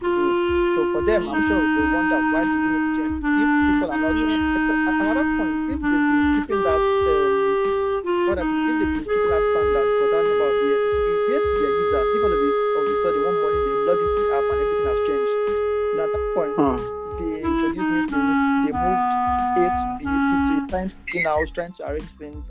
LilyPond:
\new Staff \with { instrumentName = "clarinet" } { \time 4/4 \tempo 4 = 93 f'2 dis'2~ | dis'4 d'4 dis'2~ | dis'4 d'4 g'2~ | g'8 f'8 dis'4 gis'2~ |
gis'1~ | gis'1~ | gis'2. e'8 dis'8 | cis'4 b2 cis'4 | }